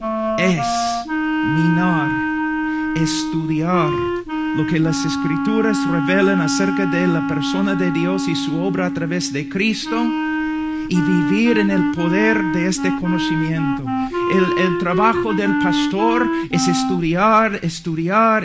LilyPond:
\new Staff \with { instrumentName = "clarinet" } { \time 4/4 \tempo 4 = 113 a4 ais4 dis'2~ | dis'2. f'4 | dis'4 cis'2.~ | cis'1~ |
cis'2~ cis'8 dis'4.~ | dis'8 d'4 dis'8 d'8 dis'4. | cis'8 dis'4 cis'8 c'8 f'4. | fis'8 f'16 dis'16 d'4 e'4 c'4 | }